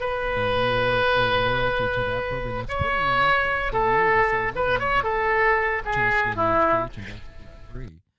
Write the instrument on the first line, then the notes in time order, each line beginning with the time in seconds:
oboe
0.00 B4
2.68 C#5
3.72 A4
4.55 B4
4.79 C#5
5.03 A4
5.84 G#4
6.35 E4